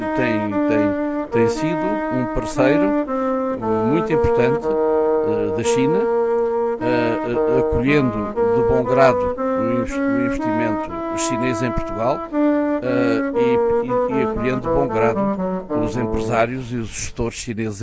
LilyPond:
\new Staff \with { instrumentName = "bassoon" } { \time 4/4 \tempo 4 = 117 dis'4 d'4. ais8 dis'4~ | dis'4 d'4 c'4 a4 | ais4 dis2 ais4~ | ais4~ ais16 dis'4 dis4 gis8.~ |
gis16 ais4 b4 c'4 cis'8.~ | cis'16 dis'4 e'2~ e'8. | d'4 cis'4 ais4 b8 a8 | gis8 e8 a8 g8 fis8 d8 a,4 | }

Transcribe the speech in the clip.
tem, tem, tem sido um parceiro uh, muito importante uh, da China, acolhendo de bom grado o investimento chinês em Portugal e, e, e acolhendo de bom grado os empresários e os gestores chineses